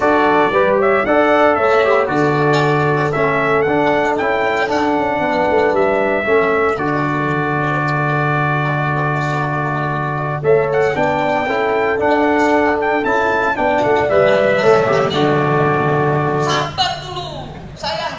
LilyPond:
<<
  \new Staff \with { instrumentName = "trumpet" } { \time 4/4 \tempo 4 = 115 d''4. e''8 fis''4 e''4 | d''2 e''4 fis''4 | g''4 fis''2 e''4~ | e''4 d''2.~ |
d''1 | e''8 fis''8 g''2 fis''4~ | fis''8 g''8 a''4 g''8 fis''8 e''4~ | e''4 d''2. | }
  \new Staff \with { instrumentName = "horn" } { \time 4/4 a'4 b'8 cis''8 d''4 cis''4 | a'1~ | a'2 b'2 | a'1~ |
a'1 | cis''4 d''4 a'2~ | a'2 d''2 | cis''4 a'2. | }
  \new Staff \with { instrumentName = "trombone" } { \time 4/4 fis'4 g'4 a'4. g'8 | fis'2 cis'4 d'4 | e'4 d'2. | cis'4 fis'2.~ |
fis'1 | a'4 d'4 e'4 d'4~ | d'4 e'4 d'4 b'4 | a'8 g'8 fis'2. | }
  \new Staff \with { instrumentName = "tuba" } { \time 4/4 d'4 g4 d'4 a4 | d2 a4 d'4 | cis'4 d'8 cis'8 b8 a8 g4 | a4 d2.~ |
d1 | a4 b4 cis'4 d'4~ | d'4 cis'4 b8 a8 g4 | a4 d2. | }
>>